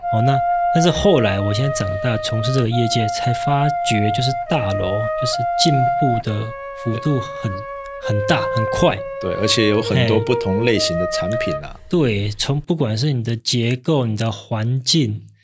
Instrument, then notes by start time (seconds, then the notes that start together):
flute
0.00 F5
0.87 D#5
2.70 F5
4.46 D#5
5.32 F5
6.25 C#5
8.02 C5
8.95 C#5
9.83 A#4
10.73 D#5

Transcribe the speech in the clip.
哦，那但是后来我现在长大从事这个业界，才发觉就是大楼就是进步的幅度很很大很快。对，而且有很多哎不同类型的产品啦。对，从不管是你的结构、你的环境、